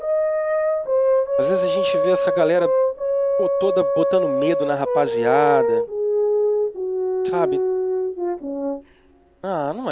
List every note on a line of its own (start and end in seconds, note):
0.00 0.84 D#5
0.85 1.26 C5
1.26 2.52 C#5
2.52 2.94 C5
2.97 4.83 C#5
4.83 5.03 B4
5.03 5.87 A#4
5.87 6.71 G#4
6.74 8.16 F#4
8.16 8.37 F4
8.40 8.82 C#4